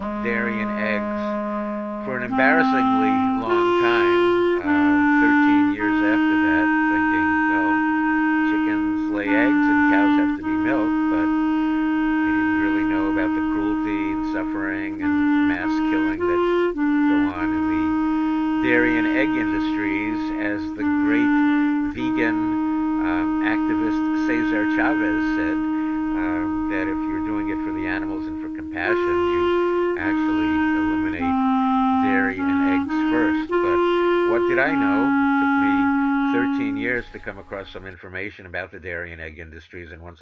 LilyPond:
\new Staff \with { instrumentName = "clarinet" } { \time 4/4 \tempo 4 = 52 gis2 c'4 f'4 | d'4 dis'2. | d'4 dis'2.~ | dis'4 d'8 dis'8 f'8 d'8 dis'4~ |
dis'2 d'4 dis'4~ | dis'1~ | dis'4 f'4 dis'4 c'4 | cis'8 dis'8 f'4 cis'2 | }